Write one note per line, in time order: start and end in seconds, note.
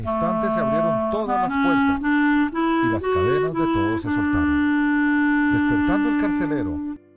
0.04 1.26 A3
1.26 1.48 B3
1.48 1.98 C#4
2.00 2.50 D4
2.51 3.00 E4
3.00 3.50 F#4
3.51 4.01 E4
4.02 6.96 D4